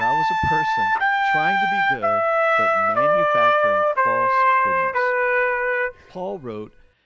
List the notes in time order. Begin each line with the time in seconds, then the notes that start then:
0.00 A5
0.99 G5
2.01 E5
2.95 D5
3.96 C5
4.94 B4